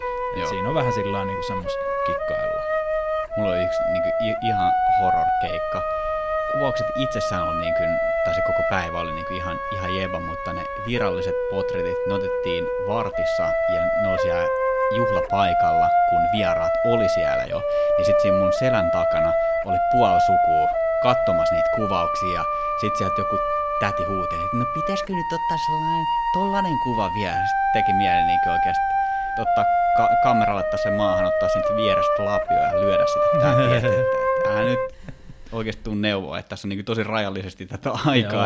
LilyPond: \new Staff \with { instrumentName = "flute" } { \time 4/4 \tempo 4 = 55 b'4. cis''8 dis''4 e''4 | fis''4 dis''2 e''4 | cis''2 b'2 | e''4 c''4 f''4 e''4 |
d''4 e''4 f''4 e''4 | d''2. ais''4~ | ais''4 g''2 f''4 | dis''4 d''8 dis''16 f''16 d''4 c''4 | }